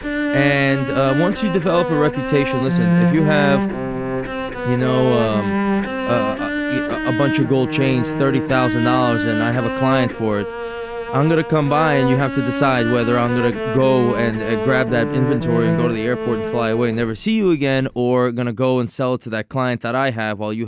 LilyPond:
\new Staff \with { instrumentName = "cello" } { \time 4/4 \tempo 4 = 113 d'4 cis'4 d'8 c'8 b4 | c'4 f4 g4 c4 | c'8 b8 a4 g4 c'4 | d'4 dis'4 dis2 |
dis'4 d'4 c'4 ais4~ | ais2 b4 cis'4 | d'8 cis'8 b8 a8 gis4 a4 | d4 e4 a2 | }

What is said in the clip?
And uh, once you develop a reputation, listen, if you have, you know. Um, uh, a bunch of gold chains, thirty thousand dollars, and I have a client for it. I'm gonna come by, and you have to decide whether I'm gonna go and uh, grab that inventory and go to the airport and fly away and never see you again, or gonna go and sell it to that client that I have while you